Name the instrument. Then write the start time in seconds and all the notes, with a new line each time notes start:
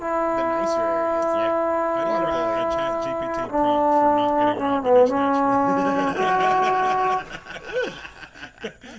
trombone
0.00 E4
3.49 D4
4.56 C#4
4.82 B3
5.08 C#4
6.17 F#4